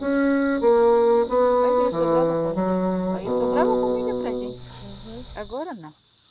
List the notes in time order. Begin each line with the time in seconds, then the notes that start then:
0.00 C#4
0.61 A#3
1.28 B3
1.91 E3
2.55 F#3
3.23 B2